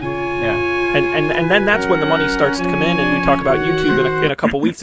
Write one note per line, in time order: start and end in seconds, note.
0.00 1.72 C#3
0.00 1.74 F4
0.00 1.32 C#5
0.00 1.71 G#5
1.32 1.70 B4
1.70 2.57 F#3
1.70 2.99 C#4
1.70 2.56 A#4
1.70 2.57 F#5
2.56 3.43 F3
2.56 3.84 C#5
2.56 3.44 G#5
2.99 3.21 D4
3.21 3.42 C#4
3.44 4.29 D#3
3.44 4.29 F#4
3.44 4.29 F#5
3.87 4.29 C5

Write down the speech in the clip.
Yeah. And and and then that's when the money starts to come in and we talk about youtube in a, in a couple weeks.